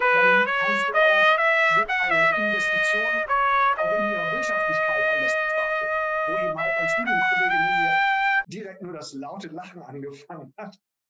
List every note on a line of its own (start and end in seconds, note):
0.00 0.46 B4
0.46 0.92 C#5
0.93 1.37 D#5
1.37 1.84 E5
1.88 2.10 F#5
2.10 2.32 E5
2.32 3.26 D#5
3.27 3.74 C#5
3.77 6.57 D#5
6.57 7.04 E5
7.05 7.49 F#5
7.49 8.43 G5